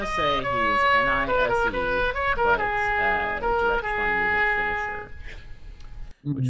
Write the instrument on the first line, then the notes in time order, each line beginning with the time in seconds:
oboe
0.00 D#5
0.43 C#5
1.27 B4
1.48 A#4
1.72 B4
2.14 C#5
2.37 A#4
2.57 G#4
3.41 A#4
3.82 G#4